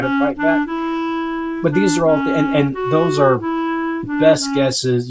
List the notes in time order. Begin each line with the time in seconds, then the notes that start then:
0.00 C#4
0.36 D4
0.66 E4
1.69 D4
2.03 C#4
2.72 F#4
3.38 E4
4.04 D4
4.38 C#4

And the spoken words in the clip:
to fight back. But these are all, th- and, and those are best guesses,